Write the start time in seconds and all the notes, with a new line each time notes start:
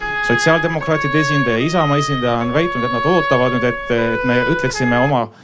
0.00 G#4
0.80 C#5
1.59 D#5
2.39 C#5
3.96 B4
4.73 G#4